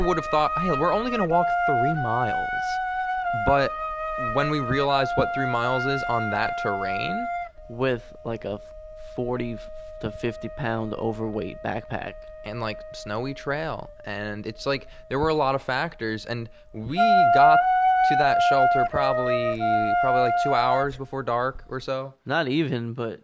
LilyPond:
\new Staff \with { instrumentName = "flute" } { \time 4/4 \tempo 4 = 92 dis''2 f''4 fis''4~ | fis''4 f''8 dis''2 f''8~ | f''2.~ f''8 dis''8~ | dis''1~ |
dis''1~ | dis''1~ | dis''2 f''4 fis''4 | f''4 dis''4 f''2 | }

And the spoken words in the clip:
would have thought, hey, we're only gonna walk three miles, but when we realized what three miles is on that terrain, With like a 40 f- to 50 pound overweight backpack. and like snowy trail and it's like there were a lot of factors and we got to that shelter probably probably like two hours before dark or so Not even, but